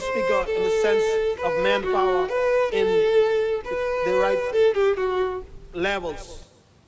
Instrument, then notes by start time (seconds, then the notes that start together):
violin
0.00 C5
0.46 A4
1.37 B4
1.84 F#4
2.28 B4
2.71 A4
3.64 B4
4.52 A4
4.74 G4
4.97 F#4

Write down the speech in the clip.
Speaker, in the sense of manpower in the, the right levels